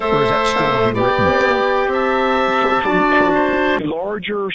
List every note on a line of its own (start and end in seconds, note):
0.00 0.93 A3
0.00 0.93 A4
0.00 0.94 C5
0.00 0.95 E5
0.93 1.87 B3
0.93 2.85 G4
0.93 1.89 D5
0.93 1.93 G5
1.87 2.82 C4
1.87 2.83 E5
1.93 3.79 A5
2.83 3.79 D4
2.83 3.79 F#4
2.83 3.30 D5
3.34 3.79 C5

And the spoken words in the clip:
or is that still to be Um, written? Well, for for for larger